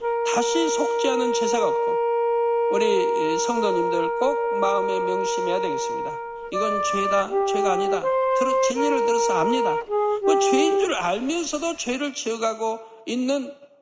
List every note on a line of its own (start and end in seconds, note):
0.00 6.52 A#4
6.52 7.25 D5
7.26 8.00 G4
8.01 8.73 C5
8.73 9.83 A#4
9.87 10.19 G#4
10.19 10.92 G4